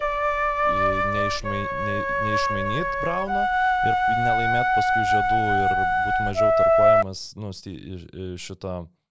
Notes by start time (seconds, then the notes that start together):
0.00 D5
1.43 C#5
3.26 F#5
6.34 E5